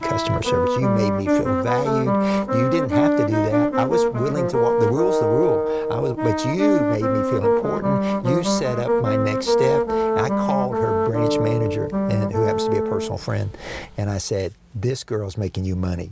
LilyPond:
\new Staff \with { instrumentName = "bassoon" } { \time 4/4 \tempo 4 = 146 e'4 b4 g4 d'8 c'8 | b8 a8 g4 c'4 d'4 | dis'8 d'8 c'8 ais8 gis8 f8 ais4 | dis2. dis'4 |
d'4 c'4 ais8 gis8 g4 | f8 g8 gis8 ais8 c'4 ais4 | a4 g4 a4 d4~ | d4 g4 a2 | }